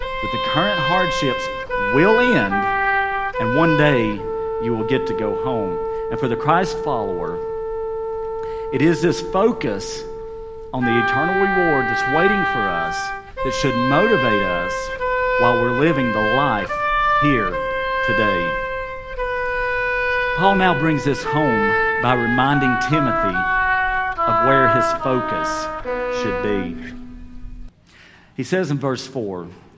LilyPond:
\new Staff \with { instrumentName = "oboe" } { \time 4/4 \tempo 4 = 72 c''2 b'4 g'4 | b'4 a'2.~ | a'1~ | a'4 g'2. |
c''2 b'4 c''4 | d''4 c''2 b'4~ | b'4. a'4 gis'8 fis'8 e'8 | fis'4 e'4 dis'4 b4 | }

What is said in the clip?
that the current hardships will end and one day you will get to go home. And for the Christ follower, it is this focus on the eternal reward that's waiting for us that should motivate us while we're living the life here today. Paul now brings this home by reminding Timothy of where his focus should be. He says in verse 4